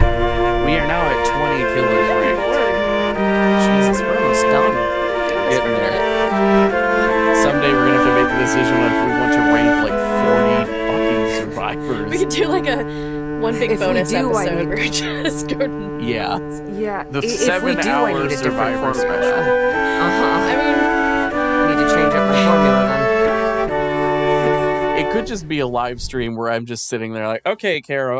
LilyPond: <<
  \new Staff \with { instrumentName = "clarinet" } { \time 4/4 \tempo 4 = 76 d''2 c''4 d''4 | dis''4 c''4 d''2 | e''8 f''8 a''8 g''2 fis''8~ | fis''8 e''4 cis''4 fis''4.~ |
fis''1~ | fis''1 | g''2 fis''4 g''8 fis''8 | e''2 d''2 | }
  \new Staff \with { instrumentName = "flute" } { \time 4/4 f'4 ais'4 c''4 ais'4~ | ais'4 c''4. ais'4.~ | ais'8 c''4 d''4 a'4.~ | a'8 b'4 a'2~ a'8~ |
a'1~ | a'1 | b'4 a'2 d''4~ | d''4 cis''4 a'2 | }
  \new Staff \with { instrumentName = "cello" } { \time 4/4 ais4 f'2. | g'4 f'2~ f'8 g'8~ | g'8 f'8 e'8 d'4 e'4 d'8~ | d'8 b4 e'4 d'4.~ |
d'1~ | d'1~ | d'4 e'2 d'4 | b'4 a'8 g'8 fis'2 | }
  \new Staff \with { instrumentName = "cello" } { \time 4/4 ais,4 ais4 a4 ais8 gis8 | g4 a4 ais4. a8 | g8 a4 b4 cis'4 d'8~ | d'8 gis4 a4 d4.~ |
d1~ | d2 d'4 c'4 | b4 cis'4 d'8 cis'8 b8 a8 | g4 a4 d2 | }
>>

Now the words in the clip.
We are now at 20 killers good ranked. lord, Jesus, we're almost done. we've been doing We're this for a there. minute. Someday we're going to have to make the decision on if we want to rank like 40 fucking survivors. We could do like a one big If we bonus do, I episode need- where we just go. yeah. Yeah. The i- if we seven do, hour I need a different survivor formula. special. Uh-huh. I mean, I need to change up my formula then. It could just be a live stream where I'm just sitting there like, okay, Caro,